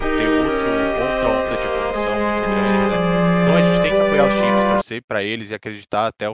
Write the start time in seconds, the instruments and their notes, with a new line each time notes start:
0.00 cello D#4, trombone G4, viola A#4, violin D#5
0.46 cello C#4
0.98 cello C4, viola C5
1.48 cello A#3
1.93 cello G#3, trombone G#4
2.45 cello G3
2.90 cello F3, violin D5
3.87 cello G3, trombone G4, viola B4
4.38 trombone F4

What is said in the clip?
ter outro, outra onda de evolução muito grande, né? Então a gente tem que apoiar os times, torcer para eles e acreditar até o